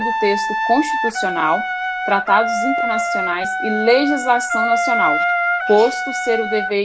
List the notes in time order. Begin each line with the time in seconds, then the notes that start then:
0.00 A5
1.14 F#5
2.26 F5
3.39 F#5
4.49 F5
5.60 F#5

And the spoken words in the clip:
do texto constitucional, tratados internacionais e legislação nacional, posto ser o dever